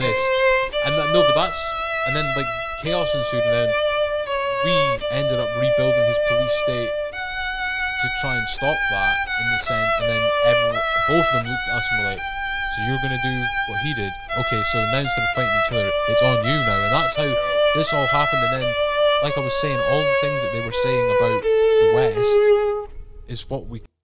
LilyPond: \new Staff \with { instrumentName = "violin" } { \time 4/4 \tempo 4 = 84 c''4 d''4 e''2 | d''2 cis''4 d''4~ | d''2 fis''2 | g''4 fis''8 e''8 d''4 e''4 |
fis''4 g''2. | e''4 f''8 e''8 d''4 e''4 | d''4 e''4 d''4 cis''4~ | cis''4 b'4 a'4 gis'4 | }